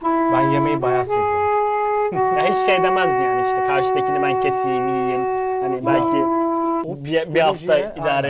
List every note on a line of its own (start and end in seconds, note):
0.01 0.79 E4
0.79 1.05 F#4
1.06 2.11 G#4
2.11 5.79 F#4
5.79 6.84 E4